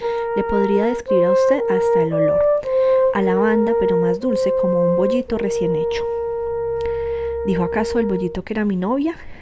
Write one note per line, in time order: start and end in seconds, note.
0.00 1.06 A#4
1.06 1.57 C5
1.57 2.09 A#4
2.10 2.63 D5
2.63 3.14 C5
3.14 4.19 A#4
4.21 5.26 C5
5.28 8.42 A#4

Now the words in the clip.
Le podría describir a usted hasta el olor. A lavanda, pero más dulce como un bollito recién hecho. ¿Dijo acaso el bollito que era mi novia?